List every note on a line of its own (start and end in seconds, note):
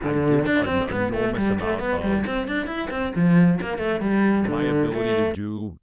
0.03 0.45 D3
0.45 0.65 D4
0.65 0.87 C4
0.91 1.12 B3
1.12 1.35 A3
1.37 1.59 G3
1.60 1.79 A3
1.79 2.01 B3
2.01 2.24 G3
2.26 2.47 C4
2.47 2.66 D4
2.66 2.88 E4
2.90 3.12 C4
3.15 3.59 F3
3.61 3.78 A#3
3.78 4.00 A3
4.00 4.45 G3
4.47 4.92 D3
4.94 5.35 A3